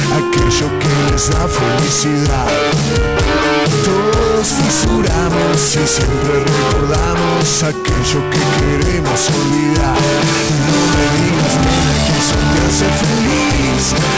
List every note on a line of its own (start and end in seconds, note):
0.03 0.64 F4
0.65 0.81 F#4
0.81 2.83 G#4
2.85 3.25 A#4
3.25 3.65 D#4
3.67 4.46 G#4
4.46 4.65 C#4
4.65 4.85 D#4
4.85 5.05 F4
5.09 5.28 F#4
5.28 5.69 G#4
5.70 6.06 A#4
6.06 7.69 G#4
7.70 9.32 F#4
9.32 10.53 E4
10.54 11.35 D4
11.35 11.95 C4
11.95 12.15 A3
12.15 12.96 D4